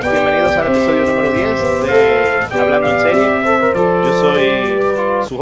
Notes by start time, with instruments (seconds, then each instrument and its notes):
0.00 tuba B3, trombone G4, horn D5, trumpet G5
0.61 tuba C4, horn C5, trumpet E5
1.59 tuba B3
1.87 tuba A3, trombone A4, trumpet F5
2.50 tuba B3, trombone G4, horn D5, trumpet G5
2.81 trumpet F5
3.11 tuba C4, trumpet E5
3.42 trombone A4, horn C5
3.60 trombone A#4
3.74 tuba F3, trombone A4, trumpet D5
4.35 tuba G3, trombone G4
4.66 horn B4
4.96 trombone F4